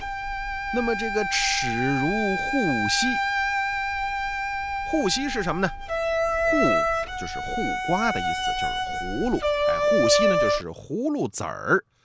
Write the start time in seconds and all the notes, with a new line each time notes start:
0.00 G5
5.88 E5
7.07 F#5
9.42 D5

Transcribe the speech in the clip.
那么这个齿如护膝，护膝是什么呢？护就是护瓜的意思，就是葫芦。哎，护膝呢就是葫芦籽儿，